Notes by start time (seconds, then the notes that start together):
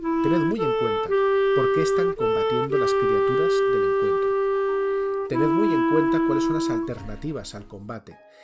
0.00 E4
0.55 A4
1.08 G4
2.16 A4
2.69 G4
5.31 E4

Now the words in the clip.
tened muy en cuenta, por qué están combatiendo las criaturas del encuentro. Tened muy en cuenta cuáles son las alternativas al combate